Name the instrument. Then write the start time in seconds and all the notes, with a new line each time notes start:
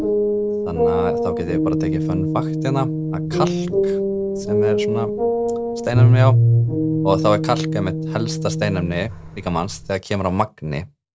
tuba
0.00 G#3
0.75 A#3
1.46 D#3
3.32 F3
3.71 G3
4.45 G#3
5.18 A#3
5.94 A#2
6.68 D#3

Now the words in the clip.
Þannig að þá get ég bara tekið fun fact hérna að kalk sem er svona steinefni á og þá er kalk einmitt helsta steinefni líkamanns þegar kemur á magni